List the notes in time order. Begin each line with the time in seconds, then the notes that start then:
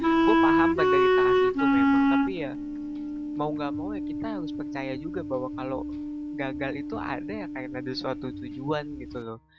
0.00 E4
0.75 F#4
1.54 C#4
2.28 D4